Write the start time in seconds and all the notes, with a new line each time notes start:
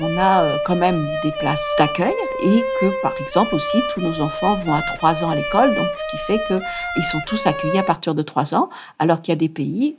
0.00 D5
0.69 D#5
1.34 D5
2.01 C5
3.31 D5
3.98 D#5
4.65 F5
4.99 D#5
5.30 D5
5.95 D#5
6.60 F5
7.27 C#5